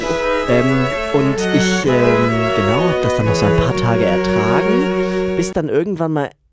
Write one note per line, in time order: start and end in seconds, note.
0.00 0.22 E4
0.00 0.91 G#4
0.00 0.46 B4
0.00 1.38 E5
0.22 0.45 D#4
0.46 0.68 C#4
0.46 1.38 C#5
0.68 0.91 B3
0.91 1.14 A3
0.91 1.84 A4
1.14 1.37 G#3
1.37 1.83 F#3
1.37 1.61 D#5
1.37 1.85 F#5
1.65 1.85 C#5
1.84 2.29 G#3
1.84 2.31 G#4
1.84 2.29 B4
1.84 2.76 E5
2.29 2.75 A#3
2.29 3.23 F#4
2.29 2.98 C#5
2.75 3.21 B3
2.75 3.22 D#5
3.01 3.67 B4
3.24 3.70 E3
3.24 3.69 G#4
3.24 5.53 C#5
3.67 5.53 F#3
3.67 5.53 F#4
3.67 5.52 A#4